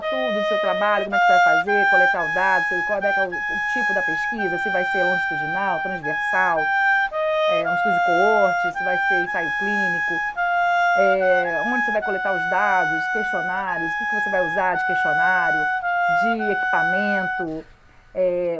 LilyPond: \new Staff \with { instrumentName = "clarinet" } { \time 4/4 \tempo 4 = 110 dis''2 f''4 g''4 | gis''4. g''8 gis''2 | g''2. gis''4 | g''4 dis''4 f''2 |
g''4 gis''2 f''4~ | f''8 fis''8 gis''4 fis''2~ | fis''4 gis''2 fis''4~ | fis''4 f''4 fis''2 | }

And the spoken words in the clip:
tudo do seu trabalho, como é que você vai fazer, coletar o dado, qual é, é o, o tipo da pesquisa, se vai ser longitudinal, transversal, é, um estudo de coorte, se vai ser ensaio clínico, é, onde você vai coletar os dados, questionários, o que, que você vai usar de questionário, de equipamento, é,